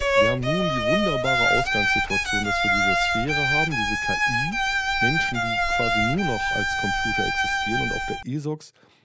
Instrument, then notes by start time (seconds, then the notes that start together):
violin
0.00 C#5
0.42 D#5
1.24 F5
1.65 G5
2.10 G#5
2.25 F#5
2.44 F5
3.28 G5
3.71 G#5
4.51 G5
5.33 F5
6.18 G5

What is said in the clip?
Wir haben nun die wunderbare Ausgangssituation, dass wir diese Sphäre haben, diese KI, Menschen, die quasi nur noch als Computer existieren und auf der ESOX